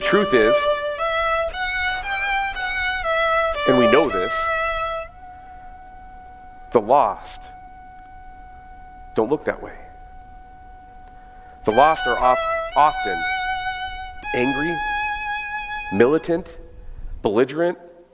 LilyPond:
\new Staff \with { instrumentName = "violin" } { \time 4/4 \tempo 4 = 118 d''2 e''4 fis''4 | g''4 fis''4 e''4 d''4 | e''2 fis''2~ | fis''1~ |
fis''1~ | fis''2. g''8 fis''8 | e''4 fis''2. | gis''1 | }